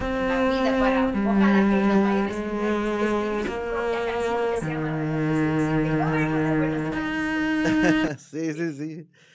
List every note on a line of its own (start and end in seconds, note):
0.00 1.13 C4
1.13 2.29 G3
2.29 3.44 G#3
3.47 4.62 A#3
4.62 6.92 D#3
6.92 8.07 D#4